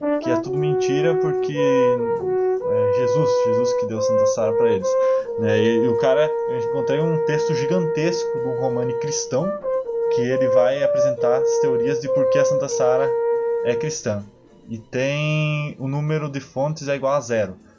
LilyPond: \new Staff \with { instrumentName = "horn" } { \time 4/4 \tempo 4 = 137 d'8 e'8 fis'2~ fis'8 b'8~ | b'8 ais'8 fis'4 b'2~ | b'4 c''4 ais'4 c''4 | ais'1~ |
ais'1~ | ais'4. d''8 c''8 ais'4 c''8~ | c''8 d''4 ais'2 c''8~ | c''4 ais'2. | }